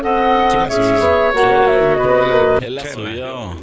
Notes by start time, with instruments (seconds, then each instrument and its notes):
0.00 bassoon C4, clarinet A4, oboe D#5, flute F#5
0.68 bassoon C#4, clarinet G#4, oboe C#5, flute E5
0.99 bassoon B3
1.33 bassoon A#3, clarinet F#4, flute F#5
1.66 flute E5
1.95 bassoon B3, oboe B4, flute D#5
2.30 bassoon A#3